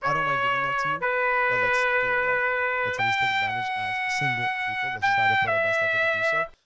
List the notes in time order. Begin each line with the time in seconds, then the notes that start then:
0.01 C#5
1.00 B4
2.98 G5
3.48 F#5
5.01 G5
5.47 E5